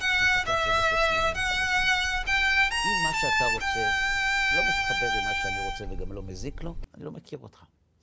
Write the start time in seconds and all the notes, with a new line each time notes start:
0.00 F#5
0.45 E5
1.34 F#5
2.26 G5
2.70 A#5
3.13 A5
3.60 G5